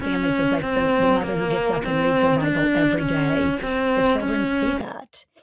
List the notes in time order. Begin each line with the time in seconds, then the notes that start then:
0.00 C#4
0.61 C4
1.22 A#3
1.84 C4
2.40 D4
2.98 C#4
3.62 C4
4.20 C#4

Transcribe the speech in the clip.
families is like the the mother who gets up and reads her Bible every day. The children see that